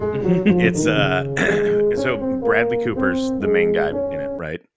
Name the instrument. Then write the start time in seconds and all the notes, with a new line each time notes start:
tuba
0.00 G#3
0.23 F#3
0.48 F3
0.75 D#3
0.94 C#3
1.46 G#3
1.96 C#4
2.20 C4
2.41 A#3
2.96 C4
3.41 G#3
3.92 C#4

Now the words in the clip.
it's uh so Bradley Cooper's the main guy in it, right?